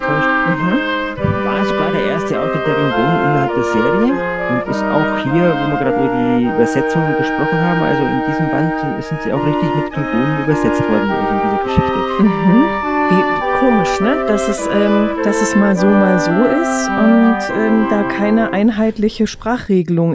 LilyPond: <<
  \new Staff \with { instrumentName = "flute" } { \time 4/4 \tempo 4 = 103 c''2 d''2 | dis''4 f''4 d''4 c''8 d''8 | dis''4 f''2 g''4~ | g''2.~ g''8 gis''8 |
ais''4 gis''2 g''4 | a''8 ais''16 c'''16 ais''4 a''4 g''4 | e''4 d''4 c''4 d''4 | e''4 d''4 c''2 | }
  \new Staff \with { instrumentName = "oboe" } { \time 4/4 g'4 c''4 b'2 | c''2 ais'4 gis'4 | ais'4 c''4 ais'2~ | ais'1~ |
ais'4 dis''4 ais'2 | dis''4 d''2.~ | d''8 c''8 b'4 a'4 g'4~ | g'1 | }
  \new Staff \with { instrumentName = "clarinet" } { \time 4/4 dis'2 g'2~ | g'4 f'2. | dis'2 d'4 dis'4~ | dis'1 |
f'4 dis'4 f'4 g'4~ | g'2 fis'4 g'4~ | g'4 e'2 d'4~ | d'8 c'4 b8 e'2 | }
  \new Staff \with { instrumentName = "bassoon" } { \time 4/4 c'4 gis4 g2 | c'8 ais8 a4 ais4 f4 | g4 gis4 ais4 dis4~ | dis2 dis'2 |
d'4 c'4 d'4 dis'4 | c'4 g4 d'4 b4 | c'4 gis4 a4 b4 | c'4 g4 c2 | }
>>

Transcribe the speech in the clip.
täuscht. Mhm. War sogar der erste Auftritt der Klingonen innerhalb der Serie und ist auch hier, wo wir gerade über die Übersetzungen gesprochen haben, also in diesem Band sind sie auch richtig mit Klingonen übersetzt worden, also in dieser Geschichte. Mhm. Wie komisch, ne? Dass es, ähm, dass es mal so, mal so ist und ähm, da keine einheitliche Sprachregelung